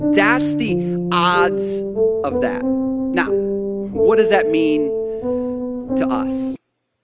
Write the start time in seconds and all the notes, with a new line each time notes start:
0.00 D4
0.67 F3
1.33 G3
1.94 A3
2.31 B3
2.61 C4
3.25 G3
3.94 A3
5.22 B3
5.88 C4